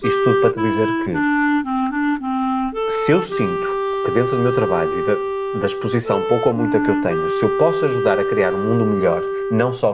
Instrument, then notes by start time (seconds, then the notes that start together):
clarinet
0.02 G4
0.54 E4
1.11 D4
1.64 C4
1.90 D4
2.19 C4
2.72 A4
3.29 G4
6.02 A4
6.54 D4
7.07 G4